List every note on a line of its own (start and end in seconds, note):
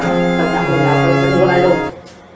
0.00 0.64 F3
0.00 0.65 C4
0.00 1.90 G#4
0.00 1.90 F5
0.64 1.90 C#3
0.64 1.60 C#4
1.60 1.90 D#4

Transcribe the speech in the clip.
tự đọc lên nhau tôi sẽ mua đây luôn